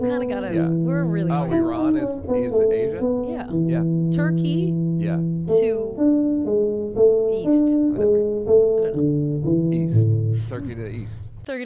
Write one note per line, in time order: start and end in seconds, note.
0.00 0.50 B3
0.50 1.49 E3
1.50 1.73 E4
1.73 1.97 D#4
1.98 2.22 C#4
2.27 2.51 B3
2.51 3.00 A3
3.00 3.50 B3
3.50 5.47 E3
5.47 5.97 A3
5.97 6.45 D4
6.45 6.94 G#3
6.96 7.44 A3
7.44 7.94 D4
7.96 8.46 G#3
8.46 8.93 A3
8.93 9.43 D3
9.44 9.91 E3
9.91 10.41 A2